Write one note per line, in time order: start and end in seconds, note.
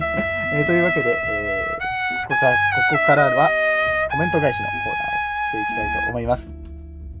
0.00 1.80 E5
1.80 2.25 F#5
2.29 2.71 G#5
2.71 2.93 F#5
2.93 3.16 E5
3.17 4.08 D#5
4.09 6.14 G#5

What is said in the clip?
えー、というわけで、えー、ここかここからはコメント返しのコーナーをしていきたいと思います。